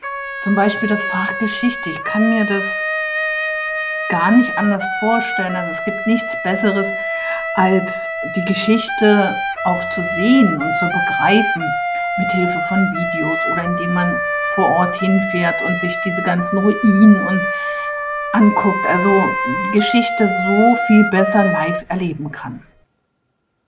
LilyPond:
\new Staff \with { instrumentName = "trumpet" } { \time 4/4 \tempo 4 = 88 cis''2. dis''4~ | dis''2. fis''4 | e''1~ | e''4 g''4 e''4. f''8 |
g''4 f''2 e''4 | d''2 e''2 | d''2. c''4~ | c''4 f''2 dis''4 | }